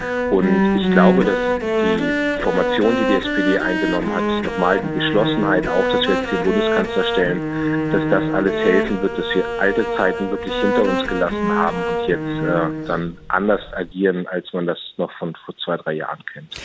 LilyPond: \new Staff \with { instrumentName = "cello" } { \time 4/4 \tempo 4 = 149 b4 g4 fis4 b4 | a4 d'4 b4 c'4 | d'4 dis'4 gis4 ais4 | dis2 b4 c'8 ais8 |
a4 ais4 dis2~ | dis4 a4 ais2~ | ais2 b4 c'8 ais8 | gis4 ais4 dis2 | }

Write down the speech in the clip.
Und ich glaube, dass die Formation, die die SPD eingenommen hat, nochmal die Geschlossenheit auch, dass wir jetzt den Bundeskanzler stellen, dass das alles helfen wird, dass wir alte Zeiten wirklich hinter uns gelassen haben und jetzt äh, dann anders agieren, als man das noch von vor zwei, drei Jahren kennt.